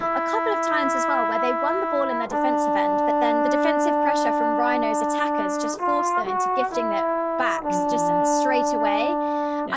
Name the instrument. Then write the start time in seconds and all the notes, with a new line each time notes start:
trombone
0.00 E4
2.31 D4
5.78 F4
6.25 F#4
6.71 E4
7.62 D4